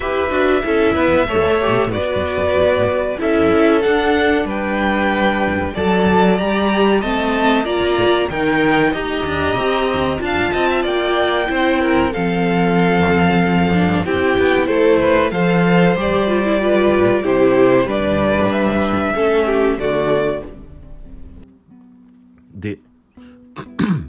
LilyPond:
<<
  \new Staff \with { instrumentName = "violin" } { \time 4/4 \tempo 4 = 94 e''2. d''4~ | d''4 e''4 fis''4 g''4~ | g''4 a''4 ais''4 a''4 | ais''4 g''4 ais''2 |
a''4 g''2 f''4~ | f''2 g''4 c''4 | f''4 d''2 c''4 | d''4 e''2 d''4 | }
  \new Staff \with { instrumentName = "violin" } { \time 4/4 b'4 a'8 b'8 cis''4 b'4~ | b'4 a'2 b'4~ | b'4 d''2 dis''4 | d''4 ais'4 dis''2 |
f''8 dis''16 e''16 d''4 c''8 ais'8 a'4~ | a'2 g'4 a'8 b'8 | c''2 b'4 g'4 | b'2 a'8 g'8 fis'4 | }
  \new Staff \with { instrumentName = "viola" } { \time 4/4 g'8 fis'8 e'4 a'8 g'8 fis'4~ | fis'4 e'4 d'2~ | d'4 a'4 g'4 c'4 | f'4 dis'4 g'2 |
f'2 e'4 c'4~ | c'4. d'8 e'2 | a'4 g'8 f'16 e'16 f'4 e'4 | d'2 cis'4 a4 | }
  \new Staff \with { instrumentName = "cello" } { \time 4/4 e'8 d'8 cis'8 b8 a4 b4~ | b4 cis'4 d'4 g4~ | g4 fis4 g4 a4 | ais4 dis4 dis'8 d'8 c'4 |
d'8 c'8 ais4 c'4 f4~ | f2 c'8 b8 a4 | f4 g2 c4 | g2 a4 d4 | }
>>